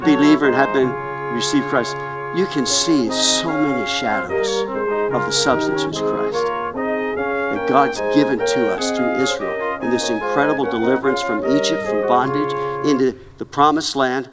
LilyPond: <<
  \new Staff \with { instrumentName = "trumpet" } { \time 4/4 \tempo 4 = 147 cis''4 c''4 cis''2~ | cis''2.~ cis''8 dis''8~ | dis''8 f''2 dis''8 cis''8 c''8~ | c''8 ais'2 gis'4 cis''8~ |
cis''8 dis''4 f''4 g''4 gis''8~ | gis''8 g''4 fis''8 f''4 dis''4 | gis''2 fis''4 f''4 | dis''2 cis''2 | }
  \new Staff \with { instrumentName = "horn" } { \time 4/4 a'4 gis'2.~ | gis'1~ | gis'2~ gis'8 ais'4. | gis'4. g'4 dis'4 ais'8~ |
ais'8 gis'2 ais'4 c''8~ | c''8 cis''4 dis''4 cis''16 c''16 ais'4 | dis''8 cis''8 c''4 ais'4 gis'8 cis''8~ | cis''4 c''4 gis'2 | }
  \new Staff \with { instrumentName = "trombone" } { \time 4/4 fis'8 e'8 dis'4 f'2~ | f'2.~ f'8 dis'8~ | dis'8 cis'4. c'8 ais4 c'8 | dis'8 f'8 ais8 dis'8 cis'8 c'4 f'8~ |
f'8 dis'4 cis'2 dis'8~ | dis'8 ais'4 gis'4. g'8 f'8 | dis'4 f'8 dis'8 cis'8 dis'8 f'4 | ais'4 gis'8 fis'8 f'2 | }
  \new Staff \with { instrumentName = "tuba" } { \time 4/4 fis4 gis4 cis2~ | cis2~ cis8 cis'4 c'8~ | c'8 cis'2 g4 gis8~ | gis8 cis4 dis4 gis4 ais8~ |
ais8 c'4 cis'4 ais4 gis8~ | gis8 ais4 c'4 cis'4. | c'8 ais8 gis4 ais8 c'8 cis'4 | g4 gis4 cis2 | }
>>